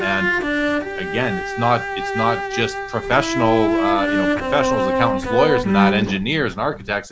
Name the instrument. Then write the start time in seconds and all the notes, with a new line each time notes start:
cello
0.00 F4
0.41 D4
0.81 G4
3.14 E4
3.96 D4
4.39 C4
5.24 B3
5.63 G3